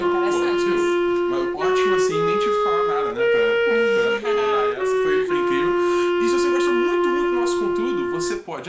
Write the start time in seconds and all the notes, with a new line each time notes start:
0.00 F4
1.58 F#4
2.10 G#4
3.15 A#4
4.21 G#4
4.76 F#4
5.26 F4